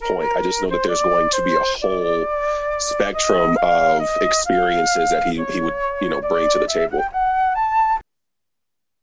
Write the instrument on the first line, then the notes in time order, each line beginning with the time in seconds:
flute
0.00 A#4
0.69 C5
0.88 D5
1.32 C5
1.80 D5
3.12 D#5
3.56 F5
3.99 D#5
4.44 F5
5.36 C#5
6.22 D5
6.67 E5
6.90 F#5
6.98 G5
7.12 F#5
7.54 A5